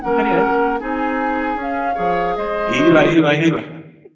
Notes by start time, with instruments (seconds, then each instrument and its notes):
0.00 bassoon A#3, clarinet C#4, oboe A#4, flute F#5
0.79 bassoon C4, clarinet D#4, oboe G#4, flute G#5
1.55 bassoon C#4, clarinet C#4, flute F5
1.94 bassoon F3, clarinet G#4, oboe C#5
2.36 bassoon G#3, oboe C5, flute D#5
2.73 clarinet F#4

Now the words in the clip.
No quería, ¿eh? Iba, iba, iba.